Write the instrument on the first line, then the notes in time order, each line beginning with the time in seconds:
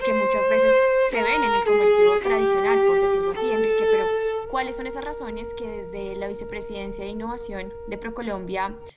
violin
0.00 C5
1.13 A#4
1.66 G#4
2.23 G4
3.35 A4
4.44 A#4